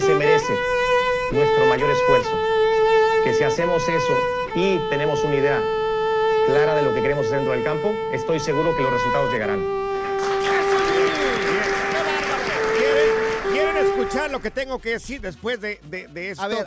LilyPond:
\new Staff \with { instrumentName = "violin" } { \time 4/4 \tempo 4 = 134 g'8 a'8 b'2 a'4 | b'4 a'2. | b'2 a'2~ | a'1~ |
a'2. b'4~ | b'4 g'2.~ | g'1 | a'2 g'2 | }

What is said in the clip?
se merece, nuestro mayor esfuerzo. Que si hacemos eso y tenemos una idea clara de lo que queremos hacer dentro del campo, estoy seguro que los resultados llegarán. ¿Quieren, quieren escuchar lo que tengo que decir después de, de, de esto A ver, que